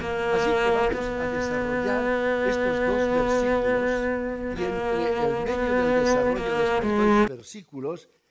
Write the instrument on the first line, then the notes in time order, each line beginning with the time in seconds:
cello
0.00 A#3
0.93 B3
4.57 A#3
5.47 B3
6.36 A#3
6.82 G#3